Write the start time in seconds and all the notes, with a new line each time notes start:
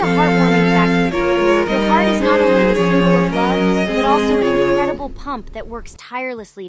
0.00 F3 C4 A4 F5
1.10 A#3 F4 A#4 C#5
1.39 G#3
1.66 G3 D#4 D#5
2.19 G#3 G#4 C5
2.47 F#3
2.74 F3 C#4 C#5
3.31 F#3 A#4 D#5
3.85 G#3 C4 G#4
4.40 C#3 F4 C#5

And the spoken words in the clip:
a heartwarming fact for you your heart is not only the symbol of love, but also an incredible pump that works tirelessly